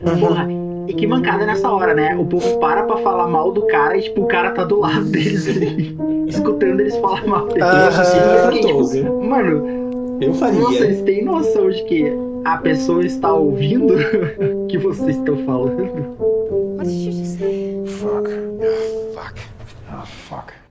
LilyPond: \new Staff \with { instrumentName = "tuba" } { \time 4/4 \tempo 4 = 100 f4. e8 f8 g8 a8 f8 | ais2 a4 ais4 | dis2 dis'8 d'8 c'8 ais8 | gis8 ais8 g8 gis8 ais4 b4~ |
b4 c'4 g4 a4 | b4 c'4 g4 a4 | g4 c'4 b4 a8 g8 | f4 g4 gis4 a4 | }